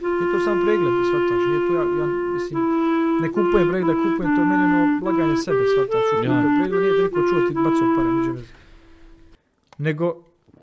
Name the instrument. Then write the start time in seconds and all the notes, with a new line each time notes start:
clarinet
0.00 F4
2.50 E4
3.32 F4
3.79 E4
4.20 D4
5.01 E4
5.47 G4
5.87 A4
6.24 D4
6.68 G4
7.11 F4
7.52 E4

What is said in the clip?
nije to samo pregledi, shvataš, nije to ja, ja mislim, ne kupujem pregled, kupujem, to je meni ono laganje sebe, shvataš, Ja. kupio pregled, nije te niko čuo, ti bacio pare, niđe veze. Nego,